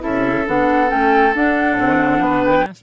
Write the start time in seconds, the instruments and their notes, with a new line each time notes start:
0.00 bassoon C#4, clarinet E4, oboe A4, flute E5
0.45 bassoon B3, clarinet D4, flute F#5
0.87 bassoon A3, clarinet C#4, flute G5
1.34 bassoon D4, clarinet D4, flute F#5
1.79 bassoon C4
2.20 bassoon B3, oboe B4
2.45 flute G5